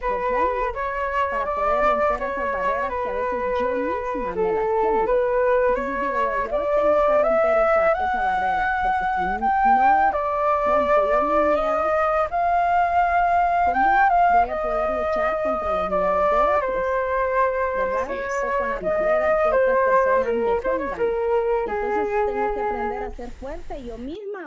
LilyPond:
\new Staff \with { instrumentName = "flute" } { \time 4/4 \tempo 4 = 83 b'4 cis''4 d''4 cis''4 | b'2 a'4 b'4 | cis''4 d''4 e''4 fis''4~ | fis''4 g''4 d''2 |
dis''4 f''2 g''8 f''8 | dis''2 d''4 c''4~ | c''4 cis''4 dis''4 c''4 | ais'8 c''16 cis''16 ais'4 gis'2 | }